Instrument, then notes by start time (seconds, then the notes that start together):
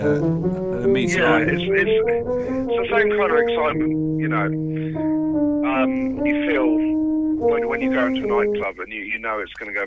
tuba
0.01 D3
0.20 E3
0.42 F#3
0.82 G3
1.02 F3
1.24 D#3
1.45 F3
1.65 G3
1.84 A3
2.03 A#3
2.25 B3
2.47 C4
2.67 A#3
2.90 G#3
3.28 A#3
3.70 D#3
4.94 D#4
5.33 D4
5.74 C4
6.16 D4
6.55 D#4
7.40 A#3
7.80 C4
8.21 G#3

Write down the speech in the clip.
uh, the Yeah, it's it's it's the same kind of excitement. You know, um, you feel when when you go into a nightclub and you, you know it's going to go